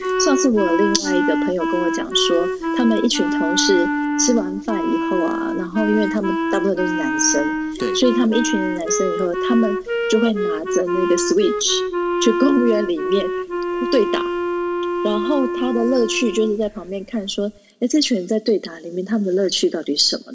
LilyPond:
\new Staff \with { instrumentName = "clarinet" } { \time 4/4 \tempo 4 = 116 fis'4 e'4 d'4 e'4 | fis'4 e'4 d'2~ | d'4 e'2 dis'4 | e'4 dis'2 fis'8 f'8 |
dis'4 gis'4 fis'4 ais'4 | gis'8 fis'8 f'4 gis'8 fis'8 f'4~ | f'4 fis'4 f'2~ | f'1 | }